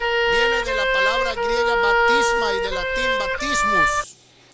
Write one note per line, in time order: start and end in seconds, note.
0.00 0.66 A#4
0.66 1.34 C5
1.36 2.70 A#4
2.70 3.38 C5
3.38 4.04 D5